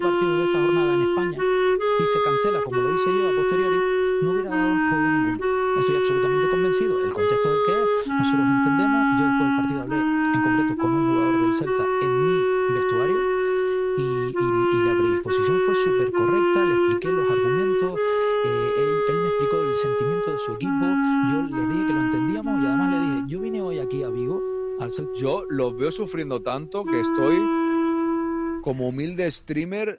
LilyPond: \new Staff \with { instrumentName = "clarinet" } { \time 4/4 \tempo 4 = 67 f'4. fis'8 gis'4 fis'4~ | fis'4 dis'4 fis'2 | gis'4 cis'2 dis'4 | e'4 fis'2. |
f'4 fis'4 f'4 fis'4 | gis'2. cis'4 | dis'4 cis'4 fis'2~ | fis'2 e'2 | }